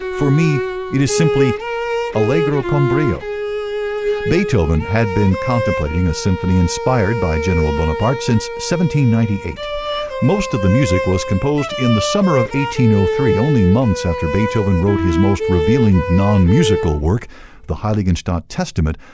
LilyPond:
\new Staff \with { instrumentName = "violin" } { \time 4/4 \tempo 4 = 113 fis'2 gis'4 ais'4 | gis'8. fis'16 f'4 gis'2~ | gis'4 ais'4 c''4 ais'4~ | ais'1~ |
ais'2 d''4 c''4~ | c''4.~ c''16 e''16 d''4 c''8 ais'8 | a'2 b'2 | e'4 a'4 b'4 a'4 | }